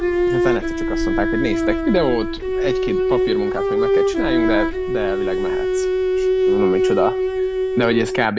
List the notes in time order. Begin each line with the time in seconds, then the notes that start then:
0.00 F4
0.61 E4
2.41 F#4
3.55 G4
4.13 E4
4.72 F#4